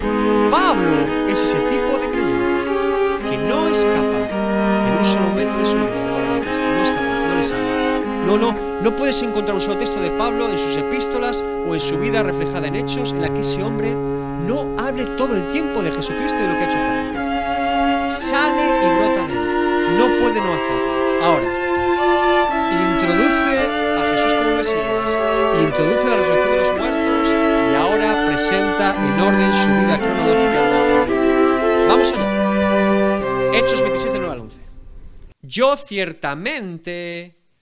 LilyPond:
<<
  \new Staff \with { instrumentName = "violin" } { \time 4/4 \tempo 4 = 56 gis'2. dis''4~ | dis''2 gis''4 fis''8 f''8~ | f''1~ | f''2. gis''4 |
f''4 a''4 ais''2 | a''4. g''8 f''4 e''4 | d''4 e''4 fis''4 g''4 | f''4 e''4 d''4 c''4 | }
  \new Staff \with { instrumentName = "violin" } { \time 4/4 dis'2 f'8 g'8 gis'4 | ais'4 gis'2.~ | gis'1~ | gis'1~ |
gis'4 c''4 ais'4 c''4~ | c''8 d''8 e''4 d''4 cis''4 | b'4 a'2 b'4 | a'4 g'8 a'8 b'4 c''4 | }
  \new Staff \with { instrumentName = "viola" } { \time 4/4 b8 cis'8 dis'4 cis'4 c'4 | ais4 c'8 cis'8 dis'8 cis'8 dis'8 c'8 | cis'1~ | cis'2. dis'4 |
cis'4 e'4 f'4 g'4 | f'4 e'4 a'4. g'8 | fis'4 e'4 d'2 | c'8 d'8 e'8 f'8 g'2 | }
  \new Staff \with { instrumentName = "cello" } { \time 4/4 gis8 ais8 b4 cis'4 gis4 | g4 gis8 ais8 c'8 ais8 c'8 gis8 | cis'2. cis4~ | cis2 cis'4 c'4 |
cis'4 c'4 d'4 e'4 | f'4 cis'4 d'4 a4 | b4 cis'4 d'4 g4 | a8 b8 c'4 g4 c4 | }
>>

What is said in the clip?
Pablo es ese tipo de creyente que no es capaz en un solo momento de su vida de no hablar de Cristo. No es capaz, no le sale. No, no, no puedes encontrar un solo texto de Pablo en sus epístolas o en su vida reflejada en hechos en la que ese hombre no hable todo el tiempo de Jesucristo y lo que ha hecho por él. Sale y brota de él. No puede no hacerlo. Ahora, introduce a Jesús como Mesías, introduce la resurrección de los muertos y ahora presenta en orden su vida cronológica delante del rey Agripa. Vamos allá. Hechos 26 del 9 al 11. Yo ciertamente